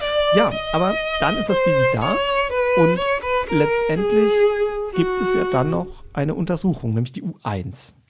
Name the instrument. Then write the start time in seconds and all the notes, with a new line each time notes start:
violin
0.00 D5
0.51 D#5
1.48 C5
2.01 C#5
2.49 B4
2.96 C#5
3.21 B4
3.48 A#4
3.95 G#4
4.92 F#4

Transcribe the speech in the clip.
Ja, aber dann ist das Baby da und letztendlich gibt es ja dann noch eine Untersuchung, nämlich die U1.